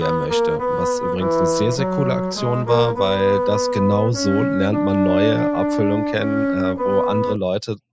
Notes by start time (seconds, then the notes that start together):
0.00 B3
0.29 A#3
0.58 B3
1.19 E3
1.76 F#3
2.35 G#3
2.65 A#3
2.94 B3
4.12 C#4
4.71 D4
6.17 C#4
6.76 B3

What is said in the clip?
er möchte. Was übrigens eine sehr, sehr coole Aktion war, weil das genau so lernt man neue Abfüllungen kennen, äh, wo andere Leute